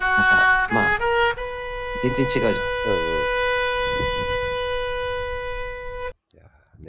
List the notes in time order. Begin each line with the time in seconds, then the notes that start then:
0.00 F#4
0.69 G#4
0.99 A#4
1.36 B4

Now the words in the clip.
なんか、まあ、全然違うじゃん。うんうん。いやーね。